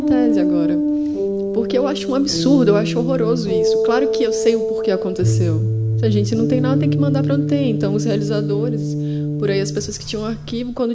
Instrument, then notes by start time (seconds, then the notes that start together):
tuba
0.00 D4
1.13 G3
2.30 E3
3.46 A3
5.20 A2
6.33 D3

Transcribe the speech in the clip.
tese agora. Porque eu acho um absurdo, eu acho horroroso isso. Claro que eu sei o porquê aconteceu. Se a gente não tem nada, tem que mandar para onde tem. Então, os realizadores, por aí, as pessoas que tinham arquivo, quando